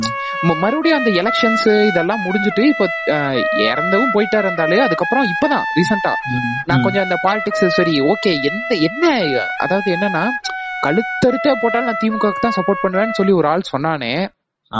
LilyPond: \new Staff \with { instrumentName = "trumpet" } { \time 4/4 \tempo 4 = 144 cis''2 dis''4 e''4 | fis''4 gis''8 fis''8 e''2 | dis''4 e''4 fis''8 e''8 dis''4 | gis''4 a''2 gis''4 |
fis''4. e''8 dis''4 e''4~ | e''2 fis''4 gis''4~ | gis''4 fis''2 e''4~ | e''4 cis''2 e''4 | }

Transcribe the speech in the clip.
மறுபடியும் அந்த எலெக்ஷன்ஸ் இதெல்லாம் முடிஞ்சிட்டு இப்போ இறந்தவும் போயிட்டா இருந்தாலே அதுக்கப்புறம் இப்பதான் ரீசெண்டா. நான் கொஞ்சம் அந்த பாலிடிக்ஸ் சரி ஓகே எந்த என்ன அதாவது என்னன்னா கழுத்தறுத்தே போட்டாலும் நான் திமுக தான் சப்போர்ட் பண்ணுவேன்னு சொல்லி ஒரு ஆள் சொன்னானே.